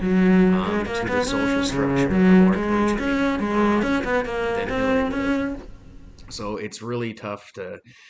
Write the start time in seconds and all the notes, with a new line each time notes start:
0.00 F#3
0.64 G#3
0.85 A#3
1.07 B3
1.27 C#4
1.70 C#3
2.10 F#3
2.55 G#3
2.98 C#4
3.39 G#3
3.82 C#4
4.04 B3
4.25 A#3
4.69 C4
5.11 C#4